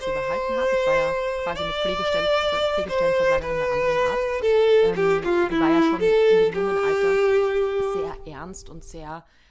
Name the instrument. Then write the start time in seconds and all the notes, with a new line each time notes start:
violin
0.00 C5
1.55 D5
2.88 C5
3.42 B4
4.41 A4
4.96 G4
5.24 F4
5.50 E4
6.00 A4
6.54 G4